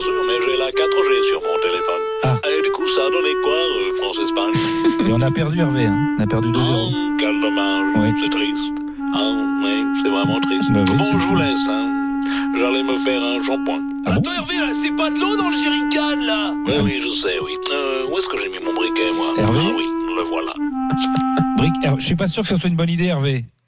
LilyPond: \new Staff \with { instrumentName = "clarinet" } { \time 4/4 \tempo 4 = 87 fis'4 g'4 a'4. g'8 | fis'2 e'2 | d'4 e'4 d'2~ | d'4 cis'2.~ |
cis'1~ | cis'4 d'2.~ | d'4 fis'2 e'4~ | e'4.~ e'16 d'16 c'2 | }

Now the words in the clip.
sûr, mais j'ai la 4G sur mon téléphone. Ah. Et du coup, ça a donné quoi, euh, France-Espagne Et on a perdu Hervé. Hein. On a perdu 2-0. Oh, quel dommage. C'est triste. Ah, oui, c'est vraiment triste. Bah oui, bon, je vous laisse. Hein. J'allais me faire un shampoing. Ah bon Attends, Hervé, là, c'est pas de l'eau dans le jerrycan, là Oui, oui, je sais, oui. Euh, où est-ce que j'ai mis mon briquet, moi? Hervé Ah oui, le voilà. Brick, je suis pas sûr que ce soit une bonne idée, Hervé.